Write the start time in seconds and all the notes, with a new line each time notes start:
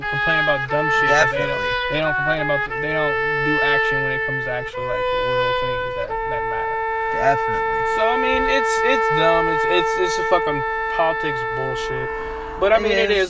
0.01 G#4
0.68 A4
1.35 B4
2.03 F#4
2.37 G#4
2.69 A4
4.73 B4
6.09 A4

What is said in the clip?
to complain about dumb shit but they don't they don't complain about the, they don't do action when it comes to actually like real things that that matter Definitely. so I mean, it's it's dumb. It's it's it's just fucking politics bullshit. But I It mean, it is.